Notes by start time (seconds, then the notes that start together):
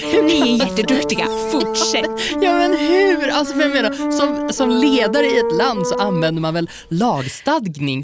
0.00 D3
0.59 F#3
0.83 D3
1.13 A3
2.28 D4
3.42 C#4
3.96 D4
4.56 A3
5.14 A#3
5.72 B3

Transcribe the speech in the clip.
Ni är jätteduktiga, fortsätt. Ja men hur? Alltså, för jag menar, som, som ledare i ett land så använder man väl lagstadgning